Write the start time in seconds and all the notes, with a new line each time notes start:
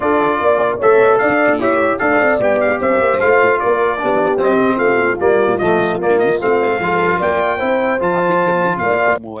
0.00 D4 F4 A4 D5
0.40 A#3 D5
0.77 A3 A4 C#5 E5
1.17 D4 D5 F5
1.58 E4 G4 C#5 E5
1.99 D4 A4 D5 F5
2.20 C4
2.39 B3 G4 G5
2.60 F5
2.79 C4 C5 E5
2.99 A#3
3.19 A3 F4 F5
3.59 A#3 A#4 D5
3.98 B3 D4 G4
4.37 C4 D#5
4.76 A3 F4 F5
5.19 G3 A#3 D5
5.58 F3 A3 D#5
5.98 A#3 D5
6.19 D#5
6.39 A3 C4 F5
6.79 F3 F4 A4
7.18 A#3 D5 G5
7.57 C4 E4 C5
8.00 F3 F4 A5
8.78 A#3 D5 F5